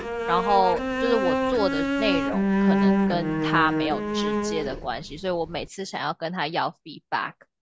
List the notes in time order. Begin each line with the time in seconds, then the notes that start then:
0.00 A#3
0.77 C4
1.55 C#4
2.32 G3
3.11 D#3
3.89 G#3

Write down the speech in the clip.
然后就是我做的内容可能跟他没有直接的关系，所以我每次想要跟他要 feedback，